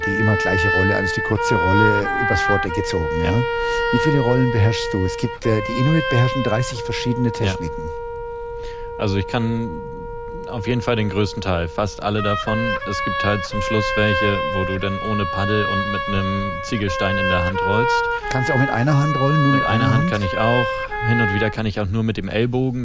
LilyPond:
\new Staff \with { instrumentName = "oboe" } { \time 4/4 \tempo 4 = 89 a'2 ais'4 g'4 | ais'1 | c''2 ais'2~ | ais'1~ |
ais'2 dis''8 c''8 cis''4 | c''2 cis''2~ | cis''4 c''4 ais'4 gis'4 | cis''2 c''4 gis'4 | }